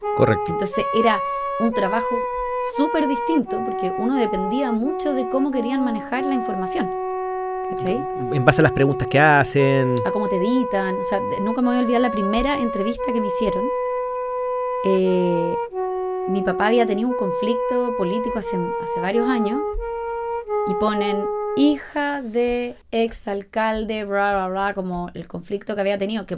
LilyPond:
\new Staff \with { instrumentName = "saxophone" } { \time 4/4 \tempo 4 = 88 gis'4 cis''4. b'4. | ais'4 fis'4 gis'4 fis'4 | cis'4 fis'2.~ | fis'2 b'2~ |
b'4 cis''2 b'4~ | b'2 ais'4 fis'4~ | fis'4 b'2 ais'4 | gis'4 ais'4 gis'2 | }